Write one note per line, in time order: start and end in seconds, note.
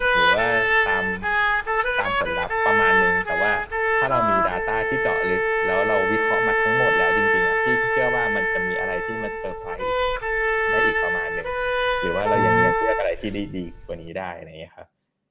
0.00 0.37 B4
0.37 1.18 A4
1.22 1.62 G#4
1.66 1.83 A4
1.83 2.03 B4
2.03 2.24 C#5
2.24 2.45 B4
2.49 3.25 A4
3.25 3.66 G#4
3.70 4.09 A4
4.09 4.50 E4
4.50 9.78 A4
9.78 10.19 B4
10.21 11.43 A4
11.44 12.24 B4
12.24 13.05 A4